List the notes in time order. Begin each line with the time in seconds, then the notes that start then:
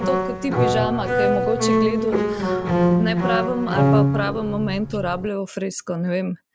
0.00 F#3
0.55 B2
1.06 B3
1.59 A3
2.14 G#3
2.40 F#3
2.68 F3
3.20 F#3
3.74 C#3